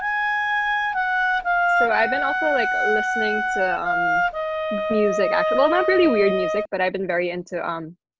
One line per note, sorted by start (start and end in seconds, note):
0.00 0.94 G#5
0.94 1.41 F#5
1.44 1.88 F5
1.88 3.79 F#5
3.82 4.30 F5
4.32 6.65 D#5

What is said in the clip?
So I've been also like listening to um music actually well not really weird music, but I've been very into um